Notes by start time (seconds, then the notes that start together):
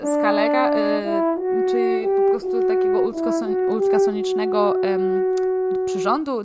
0.02 D4
1.03 E4
1.36 F#4
2.02 G4
2.42 F#4
3.12 E4
3.43 F#4
3.77 G4
4.11 F#4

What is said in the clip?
skalera, e, czyli po prostu takiego ultrason ultrasonicznego przyrządu